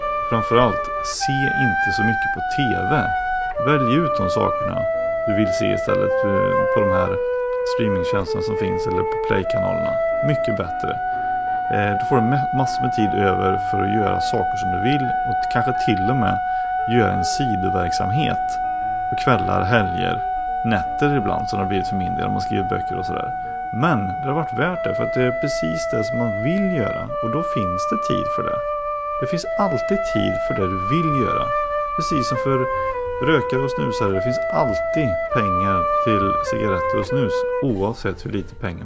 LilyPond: \new Staff \with { instrumentName = "flute" } { \time 4/4 \tempo 4 = 51 d''4 g''4 fis''4 d''4 | e''4 c''4 b'4 a'4 | e''4 fis''2.~ | fis''1~ |
fis''1~ | fis''4 e''2 d''4~ | d''4 e''4 d''4. c''8 | b'4 e''4 d''4 c''8 b'8 | }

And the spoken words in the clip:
Framförallt, se inte så mycket på TV. Välj ut de sakerna du vill se istället eh, på de här streamingtjänsterna som finns eller på playkanalerna. Mycket bättre. Eh, då får du massor med tid över för att göra saker som du vill och kanske till och med göra en sidoverksamhet på kvällar, helger, nätter ibland som det har blivit för min del om man skriver böcker och sådär. Men det har varit värt det för att det är precis det som man vill göra och då finns det tid för det. Det finns alltid tid för det du vill göra. Precis som för rökare och snusare, det finns alltid pengar till cigaretter och snus oavsett hur lite pengar